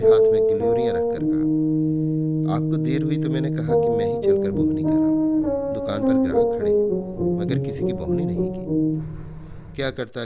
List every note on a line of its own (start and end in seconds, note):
0.00 0.59 A3
0.59 1.17 A#3
1.17 3.67 D#3
3.68 4.22 A#3
4.22 4.51 G3
4.54 4.83 D#3
4.83 5.42 D#4
5.43 6.00 C#4
6.00 6.30 C4
6.33 6.59 A#3
6.59 6.89 G#3
6.89 7.18 F#3
7.19 7.47 F3
7.47 7.76 C#3
7.80 8.06 F#3
8.06 8.36 F3
8.37 8.66 F#3
8.66 8.95 D#3